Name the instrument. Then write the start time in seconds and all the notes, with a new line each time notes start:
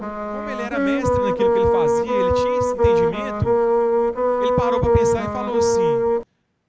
bassoon
0.00 G#3
0.70 C#4
1.00 B3
1.37 A#3
2.06 B3
2.77 A#3
3.11 G#3
3.44 A#3
4.14 B3
4.83 A#3
5.17 G#3
5.51 A#3